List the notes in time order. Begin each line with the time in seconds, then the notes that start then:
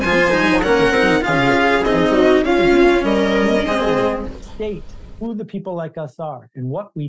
0.00 F3 F4 C5 G#5
0.31 D#4
0.62 A#3 C#4 A#4 F#5
0.90 C4
0.96 D#4
1.20 F4 G#4 F5
1.26 C#4
1.83 C4 D#4 D#5
2.12 F#4
2.42 C#4 F4 F5
3.03 G3 A#4 D#5
3.65 G#3 C4 G#4